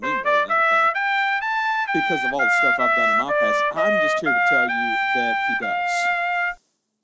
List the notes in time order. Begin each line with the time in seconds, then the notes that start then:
0.02 C5
0.24 D5
0.48 E5
0.94 G5
1.41 A5
1.87 G5
2.38 F5
2.78 E5
3.27 D5
3.75 D#5
4.24 F5
4.68 G5
5.61 F5